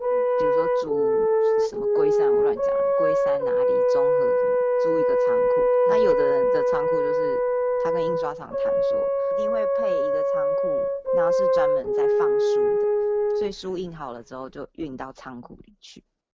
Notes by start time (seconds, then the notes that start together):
0.00 B4
0.87 A4
1.72 G#4
2.56 C#5
3.40 B4
8.50 C#5
11.05 C5
11.83 G#4